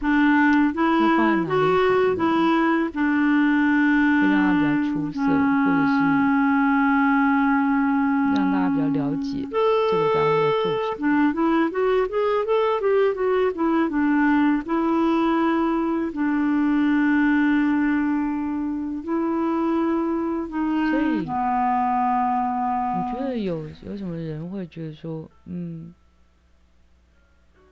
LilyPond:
\new Staff \with { instrumentName = "clarinet" } { \time 4/4 \tempo 4 = 82 d'4 e'4 fis'4 e'4 | d'2. cis'4~ | cis'1~ | cis'4 a'2 d'8 e'8 |
fis'8 gis'8 a'8 g'8 fis'8 e'8 d'4 | e'2 d'2~ | d'2 e'2 | dis'4 b2. | }